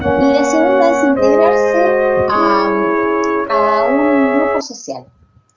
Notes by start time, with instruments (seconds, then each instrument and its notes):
0.00 tuba A#3, saxophone C#4, horn C#5, trumpet F#5
1.14 tuba G#3, saxophone G#4, horn C5, trumpet D#5
1.75 saxophone F#4
2.30 tuba C#4, saxophone E4, horn G#4, trumpet C#5
3.46 saxophone G#4, horn C#5, trumpet E5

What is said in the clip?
Y la segunda es integrarse a, a un grupo social.